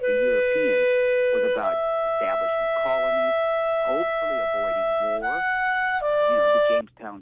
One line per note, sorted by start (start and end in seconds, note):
0.00 1.60 B4
1.61 5.21 E5
5.21 6.01 F#5
6.01 6.81 D5